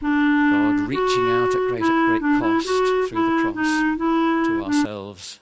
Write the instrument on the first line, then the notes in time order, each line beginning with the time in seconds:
clarinet
0.01 D4
0.92 F#4
1.77 E4
2.20 D4
2.40 E4
2.64 F#4
3.12 E4
3.53 D#4
3.96 E4
4.63 D4